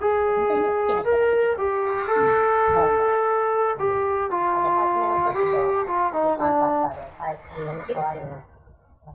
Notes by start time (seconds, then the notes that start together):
0.00 G#4
1.04 A#4
1.57 G4
2.07 A4
3.78 G4
4.30 F4
5.34 G4
5.86 F4
6.13 D#4
6.38 D4